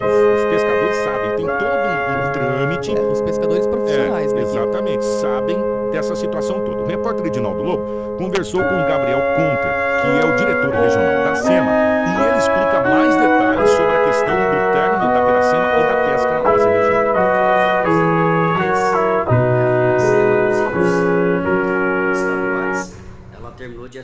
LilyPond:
<<
  \new Staff \with { instrumentName = "trumpet" } { \time 4/4 \tempo 4 = 84 dis''2 f''2 | dis''1~ | dis''1 | f''2. fis''4 |
gis''2 fis''4 e''4~ | e''4 dis''2 e''4 | dis''4 cis''2 b'4~ | b'2 ais'2 | }
  \new Staff \with { instrumentName = "horn" } { \time 4/4 c''2 cis''2 | c''1~ | c''1 | cis''1 |
dis''4 cis''4. b'16 cis''16 b'4 | ais'4 b'2.~ | b'2 ais'4 fis'4~ | fis'4 gis'4 fis'2 | }
  \new Staff \with { instrumentName = "trombone" } { \time 4/4 gis'1~ | gis'1~ | gis'1~ | gis'2. cis'4 |
dis'4 e'4 fis'4 gis'4 | fis'2. e'4 | fis'4 gis'4 fis'8 e'8 dis'4~ | dis'4 cis'2. | }
  \new Staff \with { instrumentName = "tuba" } { \time 4/4 gis2 cis'4 cis4 | gis1~ | gis1 | cis'2 b4 ais4 |
c'4 cis'4 dis'4 gis4 | fis4 b4 ais4 gis4 | fis4 e4 fis4 b,4 | gis4 f4 fis2 | }
>>